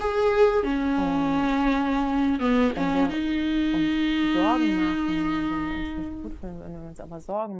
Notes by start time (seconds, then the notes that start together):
0.00 G#4
0.63 C#4
2.39 B3
2.77 C#4
3.09 D#4